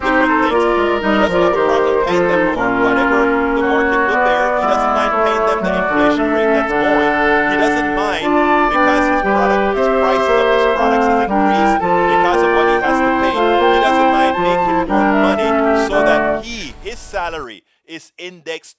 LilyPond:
<<
  \new Staff \with { instrumentName = "flute" } { \time 4/4 \tempo 4 = 117 c''4 d''4 dis''8 d''8 c''4~ | c''4 ais'2 cis''4 | d''2 cis''4 d''4 | e''4 fis''2. |
a''4 g''2 e''4~ | e''4 f''4 g''4 a''4 | g''2 f''8 g''4. | a''4 g''8 e''4. d''4 | }
  \new Staff \with { instrumentName = "oboe" } { \time 4/4 g'8 a'8 ais'2. | a'4 f'2 fis'4~ | fis'4 e'2 fis'4 | a'1 |
d''2 b'4 c''4~ | c''2 ais'4 a'4 | d''4 c''2.~ | c''4 ais'4 a'8 g'8 fis'4 | }
  \new Staff \with { instrumentName = "clarinet" } { \time 4/4 dis'4 f'4 dis'8 f'8 g'4 | f'8 dis'8 cis'2. | b2 a4. d'8~ | d'8 cis'8 d'2. |
f'4 d'4 g'2~ | g'4 c'4 d'8 e'8 f'4~ | f'4 e'4 f'4 e'4 | f'8 e'8 d'4 cis'4 a4 | }
  \new Staff \with { instrumentName = "bassoon" } { \time 4/4 c'4 ais8 gis8 g8 f8 dis4 | f4 ais,4 ais2 | b4 gis4 a4 fis8 d8 | a4 d2. |
d'4 b4 g4 c'4 | ais4 a4 g4 f4 | ais4 c'4 a8 ais8 c'4 | f4 g4 a4 d4 | }
>>